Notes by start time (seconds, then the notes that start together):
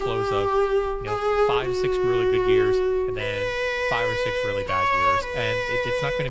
0.00 G4
1.06 G#4
1.62 F#4
3.19 B4
4.68 C#5
5.21 B4